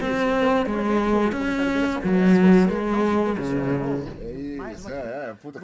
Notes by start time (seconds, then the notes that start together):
0.00 C4
0.66 G#3
1.32 C#4
2.03 F#3
2.68 G#3
3.38 C#3